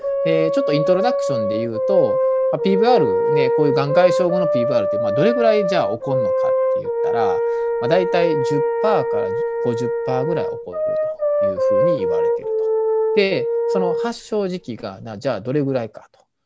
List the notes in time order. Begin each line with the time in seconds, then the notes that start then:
0.00 C#5
1.72 C5
2.58 A#4
3.86 C5
4.28 D5
6.00 C5
6.84 A#4
10.71 D#5
11.18 D5
11.56 C5
11.98 A#4
12.42 A4
13.29 A#4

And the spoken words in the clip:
で、ちょっとイントロダクションで言うと、まあ、PVR ね、こういうがん外傷後の PVR って、まあ、どれぐらいじゃあ起こるのかって言ったら、まあ、大体10%から 50%ぐらい起こると いうふうに言われていると。で、その発症時期がなじゃあどれぐらいかと。